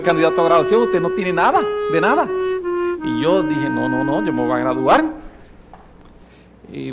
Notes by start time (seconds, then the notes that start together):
0.00 F#4
1.49 G#4
2.23 F#4
2.61 F4
2.97 D#4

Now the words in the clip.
candidato a graduación, usted no tiene nada, de nada. Y yo dije, no, no, no, yo me voy a graduar. Y